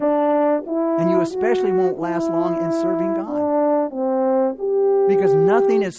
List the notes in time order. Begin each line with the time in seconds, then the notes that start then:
0.00 D4
0.66 E4
1.30 F#4
1.96 E4
3.26 D4
3.90 C4
4.58 G4